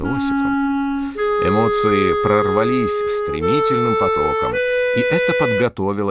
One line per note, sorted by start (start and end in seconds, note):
0.02 1.15 C#4
1.15 3.40 G#4
3.40 4.53 A4
4.53 5.62 B4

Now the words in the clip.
Иосифом. Эмоции прорвались стремительным потоком, и это подготовило